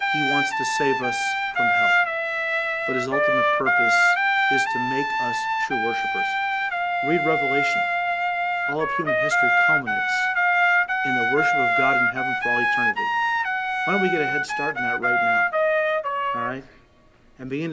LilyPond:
\new Staff \with { instrumentName = "trumpet" } { \time 4/4 \tempo 4 = 116 g''4 a''4 g''4 f''4 | e''2 d''4 f''4 | g''4 a''2 g''4~ | g''4 f''2.~ |
f''4 cis''8 dis''8 f''4 fis''4 | f''4 fis''4 f''4. fis''8 | gis''4 ais''4 fis''2 | gis''8 fis''8 f''4 dis''4 cis''4 | }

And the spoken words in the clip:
he wants to save us from hell, but his ultimate purpose is to make us true worshipers. Read Revelation. All of human history culminates in the worship of God in heaven for all eternity. Why don't we get a head start in that right now? All right? And begin